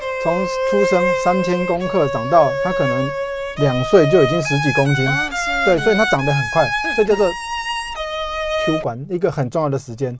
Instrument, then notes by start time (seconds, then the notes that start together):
violin
0.00 C5
1.80 C#5
3.56 D#5
4.45 G#5
4.85 F#5
5.31 F5
5.78 F#5
6.18 G#5
7.11 A#5
7.95 D#5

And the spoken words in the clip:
从出生三千公克长到它可能两岁就已经十几公斤，哦，是，对，所以它长得很快，嗯这叫做 Q 管一个很重要的时间。